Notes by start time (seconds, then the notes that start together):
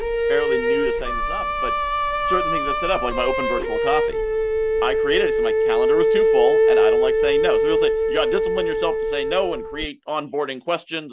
0.00 A#4
1.03 D5
3.10 C5
3.64 A#4
4.12 A4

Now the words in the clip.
fairly new to setting this up. But certain things I've set up, like my open virtual coffee, I created it because my calendar was too full, and I don't like saying no. So people say you got to discipline yourself to say no and create onboarding questions,